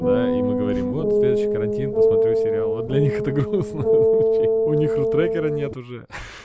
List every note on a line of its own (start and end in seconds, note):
0.00 0.95 B3
1.00 1.93 G#3
1.93 2.88 A3
2.89 3.81 G#3
3.81 5.72 A3